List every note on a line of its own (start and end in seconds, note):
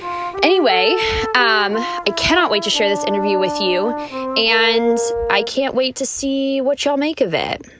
0.00 0.33 F4
0.33 0.68 G4
0.68 1.36 A4
1.36 1.71 G4
1.72 2.05 F4
2.05 2.73 E4
2.73 4.09 D4
4.09 4.44 C4
4.47 5.51 A#3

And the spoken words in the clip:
Anyway, um, I cannot wait to share this interview with you, and I can't wait to see what y'all make of it.